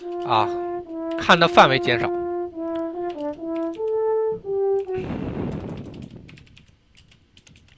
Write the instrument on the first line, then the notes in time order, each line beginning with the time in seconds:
horn
0.00 F4
0.85 E4
1.27 F4
2.52 E4
2.93 F4
3.14 D4
3.37 E4
3.76 A4
4.43 G4
4.85 F#4